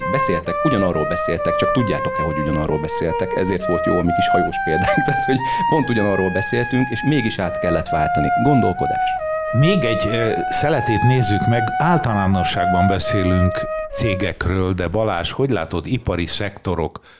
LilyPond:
\new Staff \with { instrumentName = "flute" } { \time 4/4 \tempo 4 = 134 c''4 d''4 dis''4 d''4 | c''2 ais'2 | dis''4 f''4 g''2 | ais''4 gis''2.~ |
gis''8 dis''4 f''2 fis''8~ | fis''8 dis''2 e''8 fis''4 | gis''4 fis''2 gis''8 fis''8 | f''4 dis''2 cis''4 | }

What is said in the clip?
beszéltek, ugyanarról beszéltek, csak tudjátok-e, hogy ugyanarról beszéltek. Ezért volt jó a mi kis hajós példánk, tehát hogy pont ugyanarról beszéltünk, és mégis át kellett váltani. Gondolkodás. Még egy szeletét nézzük meg, általánosságban beszélünk cégekről, de Balázs, hogy látod, ipari szektorok,